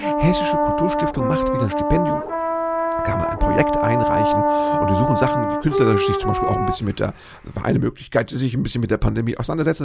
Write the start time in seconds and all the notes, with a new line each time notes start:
0.00 D4
1.14 C4
1.68 D4
2.28 E4
3.38 D4
5.70 G4
6.22 F#4